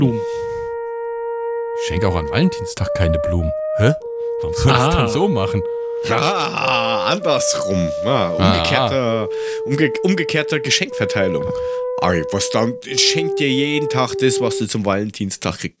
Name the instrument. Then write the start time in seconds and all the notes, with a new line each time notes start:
horn
0.00 A#4
2.77 D5
3.38 D#5
4.00 A#4
6.60 C5
7.20 D5
9.06 A4
10.88 B4
12.86 G4
13.46 A4
14.07 G4